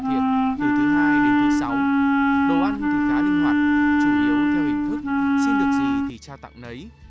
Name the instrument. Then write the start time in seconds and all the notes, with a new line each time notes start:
clarinet
0.00 C4
0.56 D4
1.66 C#4
2.78 D4
5.03 C#4